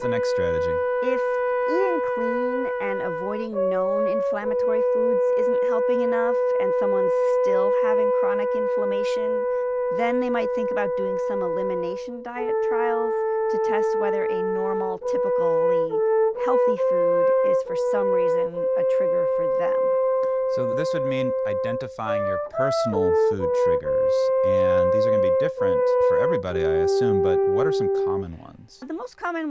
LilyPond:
\new Staff \with { instrumentName = "horn" } { \time 4/4 \tempo 4 = 68 b'1 | cis''4 b'2.~ | b'1~ | b'2 a'2~ |
a'4 b'4 a'8 b'8 c''4 | b'4 c''2.~ | c''4 d''8 e''8 a'8 b'8 c''4~ | c''4 b'4 g'2 | }